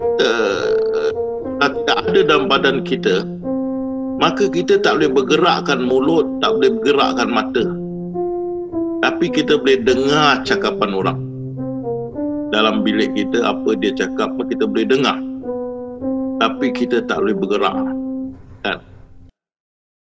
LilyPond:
\new Staff \with { instrumentName = "tuba" } { \time 4/4 \tempo 4 = 105 ais4 a4 ais8 c'8 ais8 a8 | g8 f4. c'2~ | c'16 gis8 g8 f4 c'4 a8.~ | a16 c'4 f4 f'4 e'8.~ |
e'16 b4 c'4 g4 c8.~ | c16 c'8 ais8 d'4 c'4.~ c'16~ | c'2. b4 | c'4 b4 g4 c'4 | }